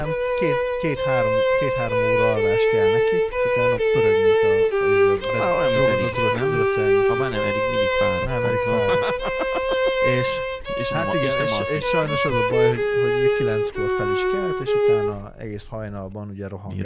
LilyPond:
\new Staff \with { instrumentName = "violin" } { \time 4/4 \tempo 4 = 127 b'2 c''2 | b'4 a'2 b'4 | a'2 g'4 c''4~ | c''4 b'8 g'2 c''8~ |
c''4. b'2 c''8~ | c''2~ c''8 cis''4.~ | cis''4 b'8 cis''8 b'8 a'8 gis'4~ | gis'4 fis'2 gis'4 | }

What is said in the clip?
Nem, két, két-három, két-három óra alvás kell neki, és utána pörög, mint a, a, a, Ah, bedrogozott Erik, dura, nem? Duracellnyuszi. Ha bár nem, Erik mindig fáradt. Nem, Erik fáradt. És És hát nem, igen, és, nem és, és, sajnos az a baj, hogy, hogy ugye kilenckor fel is kelt, és utána egész hajnalban ugye rohangált.